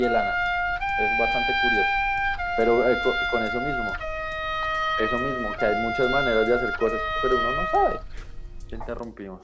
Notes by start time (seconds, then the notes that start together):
0.00 F5
0.80 G5
2.37 F5
3.99 D#5
5.57 F5
6.79 D#5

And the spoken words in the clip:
de lana, es bastante curioso. Pero eh, co- con eso mismo, eso mismo, que hay muchas maneras de hacer cosas, pero uno no sabe. Te interrumpimos.